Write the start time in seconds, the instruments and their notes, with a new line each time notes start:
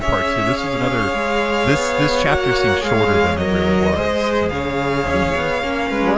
0.00 cello C#4, viola G#4, violin C#5 E5
0.56 violin F5
1.13 cello G#3
1.71 cello B3
2.26 cello A#3, viola F#4, violin F#5
2.81 cello G#3, viola G#4, violin F5
3.36 cello F#3, viola A#4, violin D#5
3.94 cello G#3, viola G#4, violin C5
4.49 cello C#3, violin C#5 F5
5.06 cello C#4
5.35 cello B3
5.62 cello A#3, viola C#4
5.89 cello G#3, violin B4